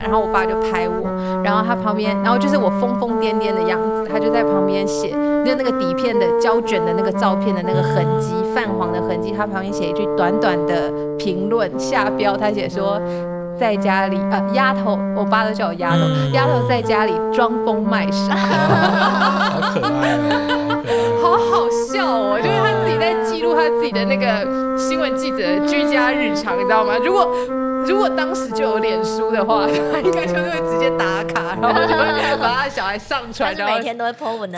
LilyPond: \new Staff \with { instrumentName = "bassoon" } { \time 4/4 \tempo 4 = 59 a4 fis4 g4 a4 | d4 d'8 c'8 ais8 a8 g8 a8~ | a8 a,4 d2 c8~ | c8 f4 g2 c'8 |
b8 a4 g2 d'8~ | d'8 ais4 c'8 a4 ais8 g8 | c'4 d'4 b4 c'4 | a4 d8 e16 f16 e4 a,4 | }